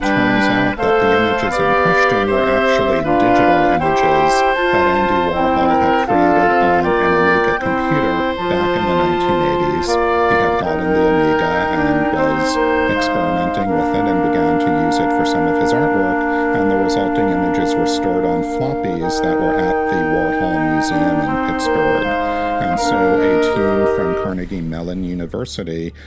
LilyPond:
<<
  \new Staff \with { instrumentName = "flute" } { \time 4/4 \tempo 4 = 79 g''4 f''2 e''4 | f''4 g''4 a''4 g''4 | f''4 g''2 a''4~ | a''4 f''4 g''2~ |
g''4 f''2.~ | f''1~ | f''4 g''2.~ | g''4 f''4. dis''4. | }
  \new Staff \with { instrumentName = "oboe" } { \time 4/4 b'4 c''4 d''4 c''4 | b'4 c''2~ c''8 ais'8 | a'4 d''4 c''2~ | c''4 d''4 ais'2 |
c''2 ais'2~ | ais'1~ | ais'1 | c''2 ais'2 | }
  \new Staff \with { instrumentName = "clarinet" } { \time 4/4 d'4 a'4 g'2 | f'4 g'4 f'4 e'4 | f'2 e'4 f'4~ | f'2 dis'2~ |
dis'2 d'2~ | d'1~ | d'4 dis'2.~ | dis'2 d'4 g'4 | }
  \new Staff \with { instrumentName = "bassoon" } { \time 4/4 g4 a4 b4 c'4 | d'4 e'4 f'4 c'4 | d'8 c'8 ais4 c'4 f4~ | f4 ais4 dis4 dis'8 d'8 |
c'8 ais8 gis4 ais2~ | ais1~ | ais4 dis2 dis'8 d'8 | c'8 ais8 gis4 ais4 dis4 | }
>>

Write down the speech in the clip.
turns out that the images in question were actually digital images that Andy Warhol had created on an Amiga computer back in the 1980s. He had gotten the Amiga and was experimenting with it and began to use it for some of his artwork, and the resulting images were stored on floppies that were at the Warhol Museum in Pittsburgh. And so a team from Carnegie Mellon University